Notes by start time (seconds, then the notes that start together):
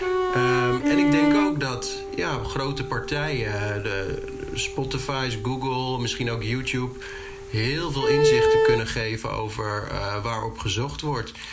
0.00 F#4
0.81 D4
1.57 G4
8.00 A4